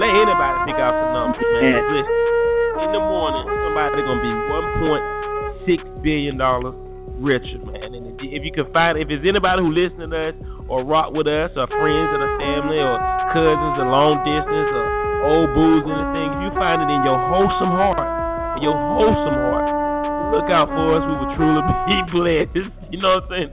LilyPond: \new Staff \with { instrumentName = "trombone" } { \time 4/4 \tempo 4 = 87 f'4 dis'4 ais'8 gis'8 ais'4 | dis'4 gis'2. | fis'1~ | fis'1~ |
fis'4 gis'4 cis'8 fis'4 f'8 | fis'4 gis'2 cis'4 | fis'2 e'4 d'4~ | d'2 cis'4 fis'4 | }